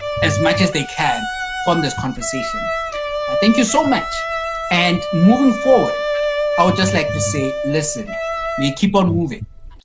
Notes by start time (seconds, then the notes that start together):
0.00 D5
0.71 F#5
2.20 E5
2.92 D5
3.68 E5
4.75 D5
8.07 E5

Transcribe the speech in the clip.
as much as they can from this conversation. Thank you so much. And moving forward I would just like to say, listen, may keep on moving,